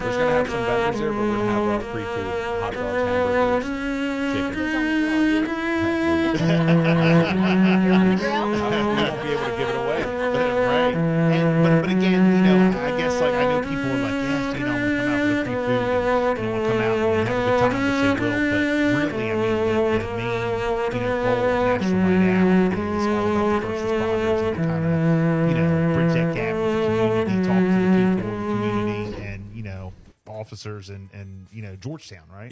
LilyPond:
\new Staff \with { instrumentName = "cello" } { \time 4/4 \tempo 4 = 66 b8 ais8 gis4 ais4 b4 | cis'4 dis'4 e'4 e4 | fis4 gis4 ais4 b4 | e4 fis4 b4 cis'4 |
d'4 b4 a4 b8 cis'8 | d'4 a4 ais4 b4 | fis4 gis4 a4 e4~ | e4 a4 fis4 gis4 | }